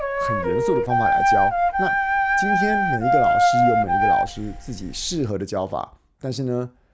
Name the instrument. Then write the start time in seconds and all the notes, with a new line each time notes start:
flute
0.00 C#5
0.43 A#4
0.89 G5
1.50 F5
1.72 G5
3.00 F5
3.86 G5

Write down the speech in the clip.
很严肃的方法来教。那今天每一个老师有每一个老师自己适合的教法，但是呢，